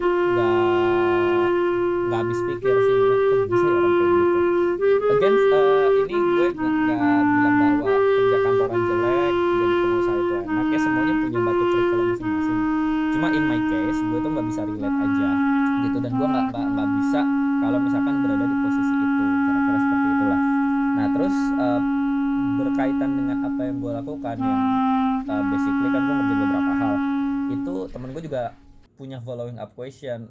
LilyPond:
\new Staff \with { instrumentName = "clarinet" } { \time 4/4 \tempo 4 = 69 f'2. g'4 | f'4. g'16 gis'16 g'4 f'8 dis'8 | d'4 g'4 f'2 | dis'4 f'4 dis'2~ |
dis'4 cis'4. c'8 cis'4~ | cis'1~ | cis'1 | c'4 cis'2. | }